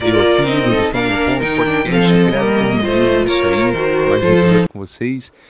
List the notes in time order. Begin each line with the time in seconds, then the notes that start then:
0.00 A#3 F4 A#4 D5
0.43 C4 D#4 D#5
0.69 A4
0.93 A#3 D4 A#4 F5
1.40 D#3 D#4 G5
1.65 D4
1.86 F3 C4 A4 F5
2.08 D#5
2.31 G3 A#3 A#4
2.82 A3 F4 C5
3.25 A#3 A#4 C#5
3.71 D#3 F#4 C5
4.21 F3 F4 A4
4.45 D#4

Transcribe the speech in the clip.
Eu aqui, Igor, do Falando no Ponto, podcast criado por mim mesmo, isso aí, mais um episódio com vocês.